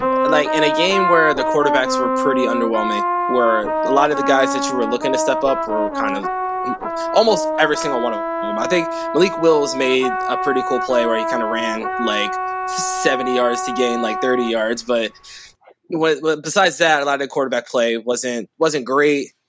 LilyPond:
\new Staff \with { instrumentName = "trombone" } { \time 4/4 \tempo 4 = 132 c'4 dis'4 f'4 dis'8 d'8 | c'2 f'2 | dis'4 cis'2 dis'4 | e'8 dis'8 cis'8. fis'4~ fis'16 e'4 |
dis'4 e'2.~ | e'2 fis'2 | e'2 fis'2~ | fis'1 | }